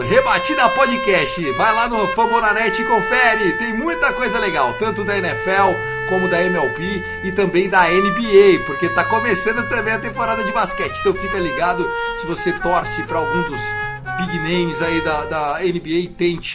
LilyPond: \new Staff \with { instrumentName = "oboe" } { \time 4/4 \tempo 4 = 124 c''2. cis''4 | c''8 ais'8 a'2. | b'2 a'2~ | a'1 |
d''4 cis''2.~ | cis''4 c''4 cis''8 dis''8 cis''8 c''8 | ais'4. gis'8 fis'8 gis'8 ais'4 | gis'4 fis'8 gis'8 ais'2 | }